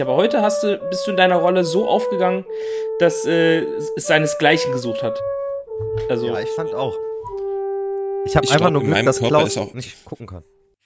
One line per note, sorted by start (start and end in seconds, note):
0.00 0.79 D5
0.79 1.60 C#5
1.60 2.41 B4
2.45 4.04 A4
4.04 4.42 D5
4.42 4.81 B4
4.81 5.62 C#5
5.66 7.28 A4
7.28 9.71 G4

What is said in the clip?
Aber heute hast du, bist du in deiner Rolle so aufgegangen, dass äh, es seinesgleichen gesucht hat. Also, Ja, ich fand auch. Ich habe Ich einfach glaub, nur Glück, dass Körper Klaus auch- nicht gucken kann.